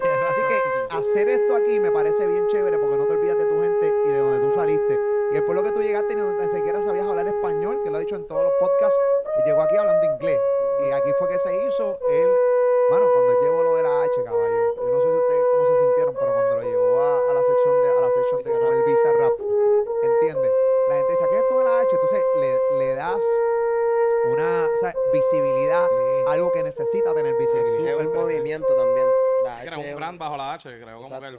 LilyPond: \new Staff \with { instrumentName = "horn" } { \time 4/4 \tempo 4 = 65 c''4 gis'2.~ | gis'1~ | gis'4 cis''4 dis''4 cis''4~ | cis''4 b'2~ b'8 ais'8 |
b'4. cis''8 b'2 | ais'4 gis'8 ais'8 c''2~ | c''4 ais'2 c''4~ | c''4 ais'2 c''4 | }